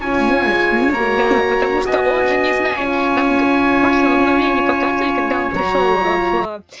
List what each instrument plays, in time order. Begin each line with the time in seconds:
0.00 double bass C#4, horn F4, trumpet C#5, oboe G#5
0.46 double bass G#3
0.92 double bass A#3, horn F#4, oboe A#5
1.85 double bass B3, trumpet D#5, oboe G#5
2.75 double bass C#4, horn F4, trumpet C#5
5.53 double bass F#3, horn F#4, oboe A#5
5.99 horn F4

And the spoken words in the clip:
Тварь. Да, потому что он же не знает. Нам в прошлом обновлении показывали, когда он пришел э, в